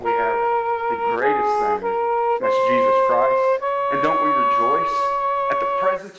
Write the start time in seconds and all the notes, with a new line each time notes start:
0.03 A#4
1.18 G#4
1.81 A#4
2.40 C5
3.59 C#5